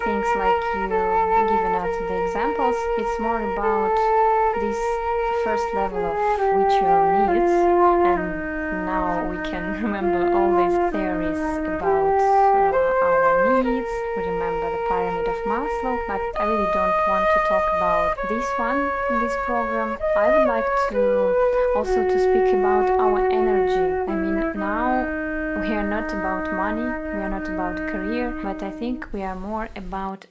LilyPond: \new Staff \with { instrumentName = "flute" } { \time 4/4 \tempo 4 = 66 ais'4 a'4 ais'2 | a'4 ais'4. gis'8 g'4 | f'4 dis'2 f'4 | dis'4 g'4 c''4 ais'4~ |
ais'2 dis''2 | cis''2 dis''8 cis''8 b'4 | fis'2~ fis'8 e'8 dis'4~ | dis'1 | }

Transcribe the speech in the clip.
things like you've given us the examples, it's more about this first level of ritual needs and now we can remember all these theories about uh, our needs. We remember the pyramid of Maslow, but I really don't want to talk about this one this program. I would like to also to speak about our energy. I mean, now we are not about money, we are not about career, but I think we are more about